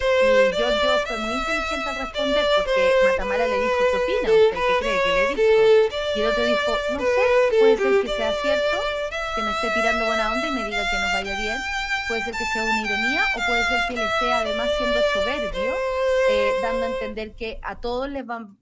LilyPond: \new Staff \with { instrumentName = "violin" } { \time 4/4 \tempo 4 = 112 c''4 d''4 e''2 | d''4 c''4 b'2 | a'8 b'8 cis''4 a'4 d''4~ | d''4 b'4 a'8 g'8 d''4~ |
d''4 e''2. | f''4 g''2 a''4 | g''4 f''4 e''4 d''4~ | d''4 c''2. | }